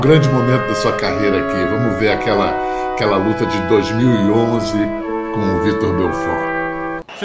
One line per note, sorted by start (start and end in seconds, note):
0.00 1.01 G#3
0.00 2.03 G#4
0.00 1.02 C5
0.00 1.00 D#5
1.01 2.01 C#4
1.01 2.02 C#5
1.01 2.03 E5
2.03 3.04 D#4
2.03 3.02 F#4
2.03 5.03 B4
2.03 3.01 F#5
3.01 7.02 E4
3.01 4.02 E4
3.01 4.01 G#5
4.02 5.02 G#3
4.02 5.00 E5
5.00 6.05 A3
5.00 6.01 A4
5.00 7.00 C#5
6.01 7.02 E3
6.01 7.01 G4